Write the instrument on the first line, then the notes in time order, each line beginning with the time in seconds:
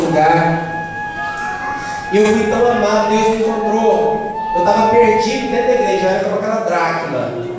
flute
0.00 G#5
2.87 A5
3.39 G#5
4.32 A5
5.26 G#5